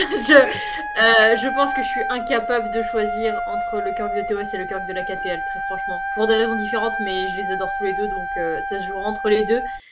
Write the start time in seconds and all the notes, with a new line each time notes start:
0.00 G#5
1.06 G5
2.15 F5
4.34 G5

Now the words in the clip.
je, euh, je pense que je suis incapable de choisir entre le Kirk de TOS et le Kirk de la KTL, très franchement. Pour des raisons différentes, mais je les adore tous les deux, donc euh, ça se jouera entre les deux.